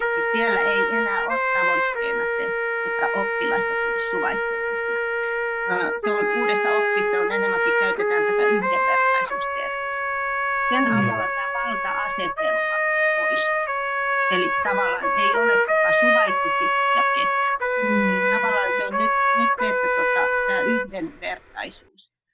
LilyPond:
\new Staff \with { instrumentName = "trumpet" } { \time 4/4 \tempo 4 = 92 ais'2 c''4 ais'4~ | ais'1~ | ais'4~ ais'16 gis'2 ais'8.~ | ais'16 gis'4 c''4 cis''4.~ cis''16~ |
cis''2. dis''4~ | dis''4 cis''4. b'8 cis''8 ais'8 | dis''4 cis''2 b'4~ | b'4 cis''4 b'2 | }